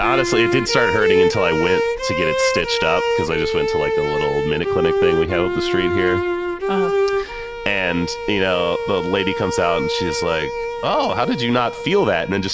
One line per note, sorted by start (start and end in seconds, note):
0.02 0.67 F4
0.67 0.99 A#4
0.99 1.30 A4
1.30 1.96 A#4
1.98 2.62 C5
2.62 3.28 A#4
3.30 4.62 A4
4.63 5.28 G4
5.28 6.60 F4
6.60 7.26 G4
7.26 12.52 A#4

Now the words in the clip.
honestly, it didn't start hurting until I went to get it stitched up because I just went to like a little minute clinic thing we have up the street here. Uh-huh. And, you know, the lady comes out and she's like, Oh, how did you not feel that? And then just